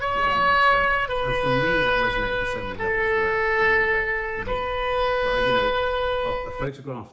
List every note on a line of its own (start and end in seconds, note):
0.00 1.08 C#5
1.08 2.75 B4
2.78 4.45 A4
4.46 6.67 B4